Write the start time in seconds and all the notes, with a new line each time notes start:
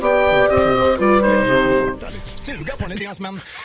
0.00 B3 G4 D5 G5
0.49 C4 D#5
0.78 C5
0.97 G3 F4 B4 D5
1.22 D#4 C5
1.47 C3 G4